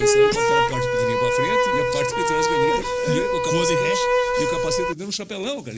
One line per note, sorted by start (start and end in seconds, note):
0.00 0.34 G#4
0.34 0.69 A#4
0.71 2.10 B4
2.10 2.81 A#4
2.82 4.93 B4